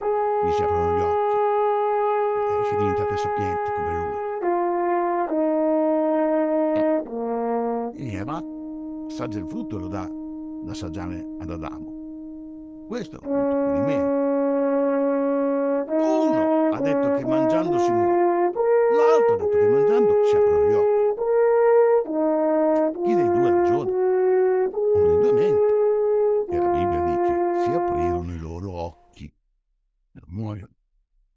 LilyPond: \new Staff \with { instrumentName = "horn" } { \time 4/4 \tempo 4 = 68 gis'1~ | gis'4 f'4 dis'2 | ais4 dis'2.~ | dis'2. cis'4~ |
cis'2 dis'4 cis'8 dis'8 | f'4 ais'4 gis'2 | ais'4 dis'4 f'4 fis'4 | gis'2 f'2 | }